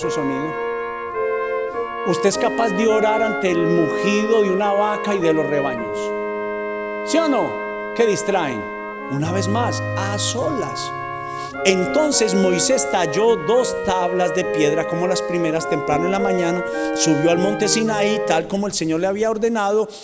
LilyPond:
<<
  \new Staff \with { instrumentName = "trumpet" } { \time 4/4 \tempo 4 = 104 cis''2 c''4 cis''4 | dis''4 f''4 dis''2 | cis''4 dis''4 c''2~ | c''1 |
dis''2 cis''2 | f''4 fis''4 f''8 dis''8 cis''8 dis''8~ | dis''2. f''4~ | f''4 g''2 dis''4 | }
  \new Staff \with { instrumentName = "horn" } { \time 4/4 ais'2 c''4 ais'4 | gis'1 | ais'2 gis'2~ | gis'1~ |
gis'1 | cis''2~ cis''8 c''8 ais'8 c''8 | cis''4 c''2 gis'4 | cis''2 c''8 ais'8 c''4 | }
  \new Staff \with { instrumentName = "trombone" } { \time 4/4 f'1 | dis'4 cis'4 c'2 | f'4 dis'2.~ | dis'2.~ dis'8 cis'8 |
c'2 f'2 | gis'4 ais'4 gis'4 ais'4~ | ais'4 gis'2 f'4 | ais'2 gis'8 g'8 gis'4 | }
  \new Staff \with { instrumentName = "tuba" } { \time 4/4 ais2 a4 ais4 | c'4 cis'4 gis2~ | gis4 g4 gis2~ | gis1 |
gis,2 cis2 | cis'8 c'8 ais8 c'8 cis'4 fis4~ | fis4 gis2 cis'8 c'8 | ais4 dis'4 dis4 gis4 | }
>>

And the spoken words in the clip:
su sonido? Usted es capaz de orar ante el mugido de una vaca y de los rebaños. ¿Sí o no? ¿Qué distraen? Una vez más, a solas. Entonces Moisés talló dos tablas de piedra como las primeras temprano en la mañana, subió al monte Sinaí tal como el Señor le había ordenado